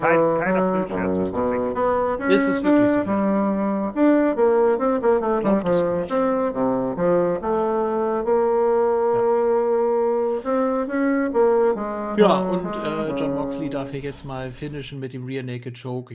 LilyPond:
\new Staff \with { instrumentName = "bassoon" } { \time 4/4 \tempo 4 = 138 e4 fis4 fis,4 b,4 | b4 cis'4 d'4 g4~ | g4 d'4 ais4 c'8 ais8 | a8 g8 f4 c'4 c4 |
f4 a2 ais4~ | ais1 | c'4 cis'4 ais4 gis4 | fis4 gis4 cis2 | }